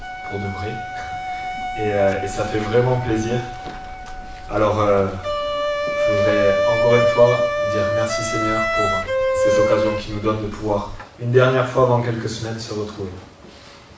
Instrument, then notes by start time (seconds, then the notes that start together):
violin
0.00 F#5
5.23 D5
8.09 E5
9.06 C5